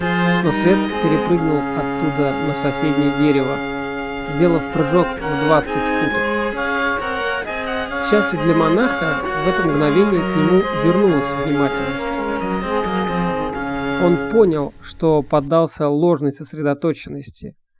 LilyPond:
<<
  \new Staff \with { instrumentName = "oboe" } { \time 4/4 \tempo 4 = 133 c''4 dis''2 f''4~ | f''1~ | f''2.~ f''8 fis''8~ | fis''8 gis''2 f''4 fis''8~ |
fis''8 gis''8 fis''8 f''4 dis''4 f''8~ | f''8 fis''4 f''4 dis''4.~ | dis''8 f''2. dis''8~ | dis''2 f''2 | }
  \new Staff \with { instrumentName = "saxophone" } { \time 4/4 gis'4 ais'4 gis'2~ | gis'1~ | gis'2.~ gis'8 ais'8~ | ais'8 gis'4 c''4 cis''4.~ |
cis''8 dis''4 cis''4 c''4 cis''8~ | cis''2.~ cis''8 c''8~ | c''8 cis''4 gis'4 ais'4. | gis'1 | }
  \new Staff \with { instrumentName = "cello" } { \time 4/4 f'4 dis'4 c'4 cis'4~ | cis'1~ | cis'2~ cis'8 c'4 cis'8~ | cis'8 dis'4 gis'2 ais'8~ |
ais'8 gis'2.~ gis'8~ | gis'8 fis'4 gis'4 ais'4 gis'8~ | gis'4. cis'2~ cis'8 | c'8 ais8 c'4 cis'2 | }
  \new Staff \with { instrumentName = "cello" } { \time 4/4 f4 g4 gis4 cis4~ | cis1~ | cis4. cis'4 c'4 ais8~ | ais8 c'4 gis4 cis'4 c'8 |
ais8 c'4 cis'4 gis4 cis'8 | c'8 ais4 gis4 fis4 gis8~ | gis8 cis4 cis'8 c'8 ais8 gis8 fis8 | gis8 fis8 f8 dis8 cis2 | }
>>